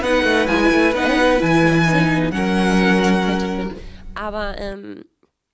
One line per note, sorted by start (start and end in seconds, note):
0.00 0.23 B3
0.00 0.48 D#4
0.00 2.31 B4
0.00 0.47 F#5
0.23 0.46 A3
0.47 0.71 G#3
0.47 0.94 E4
0.47 0.93 G#5
0.71 0.94 A3
0.94 1.40 B3
0.94 1.38 D#4
0.94 1.41 F#5
1.38 2.31 E3
1.38 1.84 E4
1.38 2.31 G#5
1.86 2.32 D#4
2.31 3.69 F#3
2.31 3.71 C#4
2.31 3.72 A#4
2.31 3.69 F#5